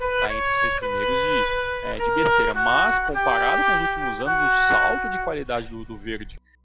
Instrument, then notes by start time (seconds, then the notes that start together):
oboe
0.00 B4
0.28 C#5
0.81 B4
1.98 A#4
2.54 F#4
3.14 G4
4.25 F#4